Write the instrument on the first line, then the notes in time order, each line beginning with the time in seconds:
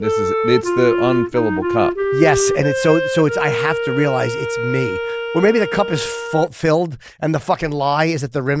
clarinet
0.00 A4
0.63 F4
1.32 D#4
1.60 F4
1.94 G4
2.58 C5
3.26 A#4